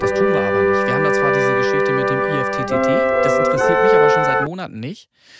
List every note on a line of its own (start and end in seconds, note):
0.00 2.68 G3
0.00 3.56 G4
0.00 2.66 B4
0.00 2.70 D5
2.68 3.12 C4
2.68 4.47 C5
2.68 3.57 E5
3.12 3.57 B3
3.57 4.47 A3
3.57 4.47 A4
3.57 4.46 F#5